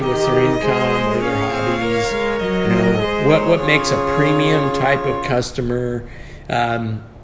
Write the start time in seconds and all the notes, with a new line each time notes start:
0.00 D#3 D#4 G4 D#5
0.61 G#3 G#4 C5
1.19 C#4 C#5 F5
1.50 C4
1.80 A#3 A#4
2.10 G#3
2.38 F#3 D#5
2.69 C5
2.83 A#4
2.98 G#3 G#4 C5
3.28 D#4 C#5
3.55 C#3 F4 G#4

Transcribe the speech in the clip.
What's their income? What are their hobbies? You know, what what makes a premium type of customer? Um,